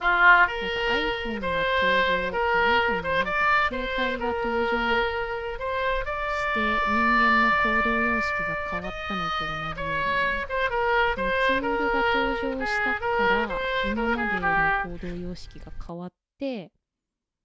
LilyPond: \new Staff \with { instrumentName = "oboe" } { \time 4/4 \tempo 4 = 129 f'4 ais'2 c''4~ | c''4 ais'4. c''8 d''4 | c''4 ais'2. | c''4 d''2.~ |
d''2. dis''4~ | dis''4 cis''4. c''8 ais'4 | c''4 ais'2 gis'4 | ais'4 c''4 ais'8 gis'8 g'4 | }